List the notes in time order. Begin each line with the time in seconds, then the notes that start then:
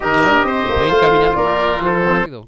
0.00 D#4 G4 A#4 D#5
0.25 D4
0.43 C4 C5
0.69 A#3
0.87 A3 F4 F5
1.34 A#3 A#4 D5
1.80 F3 A4 C5
2.04 C4